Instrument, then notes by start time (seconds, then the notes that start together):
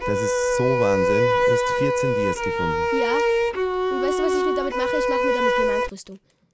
violin
0.00 B4
2.35 A#4
3.55 F#4
4.71 B4